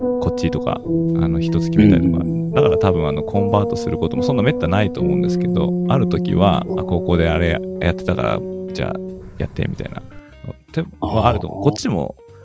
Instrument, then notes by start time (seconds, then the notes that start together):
tuba
0.00 B3
0.85 E3
2.52 A3
3.33 A#3
4.14 B3
4.97 F3
6.67 F#3